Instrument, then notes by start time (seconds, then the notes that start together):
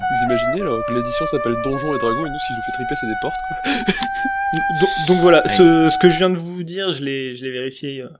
flute
0.00 F#5
0.27 E5
0.58 D5
1.71 C#5
2.24 F#5
3.96 G5
5.06 F#5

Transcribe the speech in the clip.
Vous imaginez là, que l'édition s'appelle Donjons et Dragons et nous si je fais triper c'est des portes quoi. donc, voilà, ce, ce, que je viens de vous dire, je l'ai je l'ai vérifié